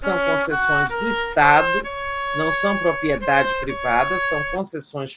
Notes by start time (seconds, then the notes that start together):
0.02 C#4
0.49 F#4
0.89 A#4
1.41 C5
1.83 C#5
3.20 C5
3.67 C#5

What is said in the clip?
são concessões do Estado, não são propriedade privada, são concessões